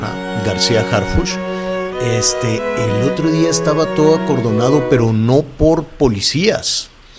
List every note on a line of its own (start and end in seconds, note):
0.00 1.91 F#3
0.00 1.27 C#4
0.00 1.91 A#4
0.00 1.28 F#5
1.27 2.53 F#4
1.27 1.92 C#5
1.91 2.23 B3
1.91 3.82 B4
1.91 2.56 D#5
2.25 2.55 A#3
2.53 2.87 G#3
2.53 3.17 B3
2.53 2.86 E5
2.86 3.19 F#3
2.86 3.18 D#5
3.18 3.81 E3
3.18 3.82 G#4
3.18 4.46 C#5
3.81 4.45 F#3
3.81 4.14 F#4
3.81 4.46 A#4
4.14 4.46 E4
4.46 5.10 B2
4.46 5.09 D#4
4.46 5.10 F#4
4.46 5.10 B4